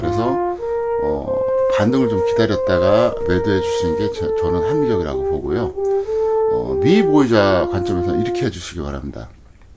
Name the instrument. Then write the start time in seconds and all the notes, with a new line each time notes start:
horn
0.01 F4
0.58 A#4
1.25 C5
1.87 A#4
2.49 C5
3.10 A#4
4.14 A4
5.09 G4
5.42 F#4
5.73 G4
6.04 A4
6.64 G4
7.28 F4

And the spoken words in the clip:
그래서 어, 반등을 좀 기다렸다가 매도해 주시는 게 저, 저는 합리적이라고 보고요. 어, 미보유자 관점에서는 이렇게 해주시기 바랍니다.